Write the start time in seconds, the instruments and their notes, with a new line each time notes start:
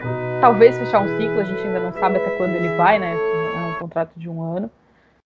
0.00 tuba B2, trombone D#4, horn F#4, trumpet B4
0.96 tuba E3, trombone E4, horn G#4
1.44 tuba F#3, horn A4
1.92 tuba G#3, horn B4, trumpet E5
2.41 tuba E3, horn G#4
2.86 horn A4, trumpet C#5
2.92 tuba A3